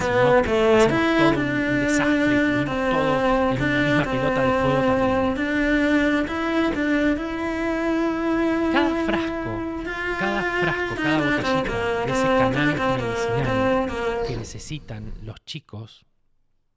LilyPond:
\new Staff \with { instrumentName = "cello" } { \time 4/4 \tempo 4 = 134 b4 a4 e'4 d'4~ | d'2 c'2 | d'4 c'2. | d'2 e'4 d'4 |
e'1~ | e'2 f'2~ | f'8 dis'8 d'8 c'8 ais4 c'4 | d'8 c'8 ais4 c'4 ais4 | }